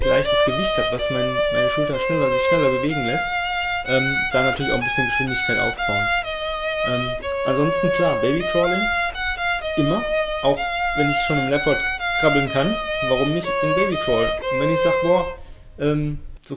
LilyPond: \new Staff \with { instrumentName = "violin" } { \time 4/4 \tempo 4 = 125 c''8 d''8 dis''4 d''2 | c''2 f''2 | fis''4 f''8 fis''8 gis''4 fis''4 | f''4 dis''2 cis''4~ |
cis''4. dis''8 f''4 fis''8 f''8 | dis''2 f''2 | fis''4 f''4 dis''2 | cis''4 dis''4 c''2 | }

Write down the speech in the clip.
leichtes Gewicht habe, was mein, meine Schultern schneller, sich schneller bewegen lässt, ähm, da natürlich auch ein bisschen Geschwindigkeit aufbauen. Ähm, ansonsten klar, Babycrawling immer, auch wenn ich schon im Leopard krabbeln kann, warum nicht den Babycrawl? Und wenn ich sage, boah, ähm, so